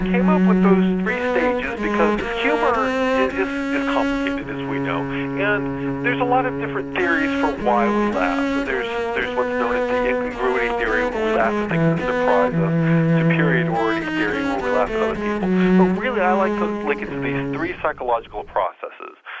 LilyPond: \new Staff \with { instrumentName = "cello" } { \time 4/4 \tempo 4 = 109 fis2 b4 ais16 gis8. | ais4 c'4 cis'2 | cis1~ | cis8. cis'4 gis4 cis'4 ais16~ |
ais8. b2 ais4 b16~ | b16 a8 gis8 e8 b4 e4~ e16~ | e4 e'8 dis'8 cis'8 b8 a8 gis8 | fis4 gis2 cis4 | }